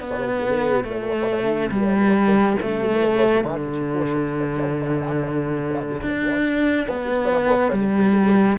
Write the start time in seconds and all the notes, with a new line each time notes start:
0.00 B3
0.84 A3
1.71 G3
2.61 A3
3.44 D3
6.01 D4
6.88 B3
7.71 G3